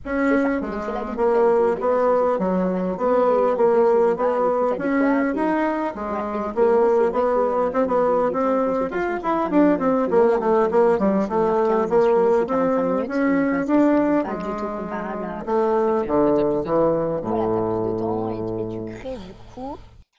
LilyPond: \new Staff \with { instrumentName = "bassoon" } { \time 4/4 \tempo 4 = 101 cis'4 gis4 ais4 b4 | fis4 b4 ais4 b4 | cis'4 dis'4 gis4 ais4 | b4 c'16 b8. c'4 f'8 e'8 |
d'8 c'8 ais8 a8 ais8 g8 a4 | ais4 c'4 cis'4 d'4 | gis2 a4 d4 | e4 a,2. | }